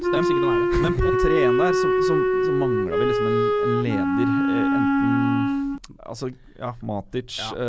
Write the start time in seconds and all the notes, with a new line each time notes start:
0.00 F4
0.97 F#4
2.88 G#4
3.85 C#4